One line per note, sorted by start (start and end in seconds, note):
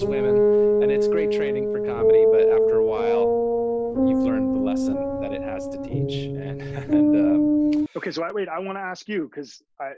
0.00 1.96 G#3
1.97 2.95 A3
2.95 3.93 A#3
3.95 4.91 C4
4.91 5.89 C#4
5.93 6.88 C#3
6.88 7.86 D4